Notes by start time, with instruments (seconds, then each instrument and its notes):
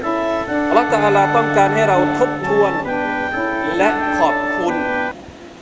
0.00 tuba C#4, saxophone E4, trumpet A4, clarinet E5
0.46 tuba D4, saxophone D4, clarinet F#5
0.87 tuba D3
1.94 tuba D4
2.39 tuba F#3, saxophone C#4, clarinet A5
2.84 tuba B3, saxophone D4, trumpet B4, clarinet G5
3.31 tuba C#4, saxophone E4, trumpet A4
3.76 tuba D4, saxophone D4, clarinet F#5
3.98 clarinet G5
4.21 tuba C#4, clarinet A5
4.66 tuba B3, trumpet B4, clarinet G5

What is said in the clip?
อัลลอฮ์ตาลาต้องการให้เราทบทวนและขอบคุณ